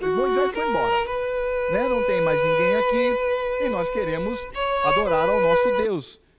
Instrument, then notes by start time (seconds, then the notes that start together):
violin
0.00 F#4
0.53 A#4
1.06 B4
4.54 C#5
5.05 B4